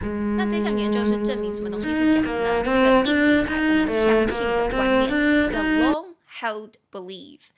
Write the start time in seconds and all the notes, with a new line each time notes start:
0.02 G#3
1.83 D#4
2.25 A#3
2.65 C4
3.05 D4
3.47 D#4
3.87 A3
4.30 A#3
4.71 C4
5.09 D4
5.53 D#4